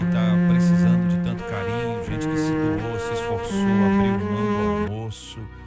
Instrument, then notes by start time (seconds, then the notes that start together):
cello
0.00 F3
1.38 A#3
2.09 D#3
2.80 A#3
3.49 G3
4.19 G#3